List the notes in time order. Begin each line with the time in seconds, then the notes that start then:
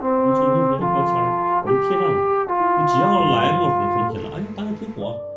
0.00 C4
0.80 F4
1.66 G4
2.48 F4